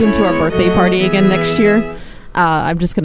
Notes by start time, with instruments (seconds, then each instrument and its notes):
0.00 cello A3, viola C#4, violin E4 C#5
0.26 cello G#3, viola B3
0.49 cello F#3, viola A3, violin F#4 D#5
0.97 cello E3, viola B3, violin G#4 E5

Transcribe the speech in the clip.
him to our birthday party again next year. Uh, I'm just going